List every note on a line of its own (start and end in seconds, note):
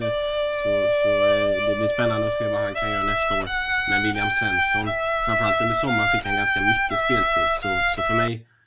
0.00 2.74 D5
2.74 3.43 E5
3.46 4.14 F#5
4.14 4.83 G5
4.86 5.87 E5
5.87 6.21 F5
6.24 6.89 G5
6.89 7.58 E5
7.61 7.96 F5
7.96 8.28 E5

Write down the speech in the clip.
eh, Så, så eh, det blir spännande att se vad han kan göra nästa år. Men William Svensson, framförallt under sommaren fick han ganska mycket speltid. Så, så för mig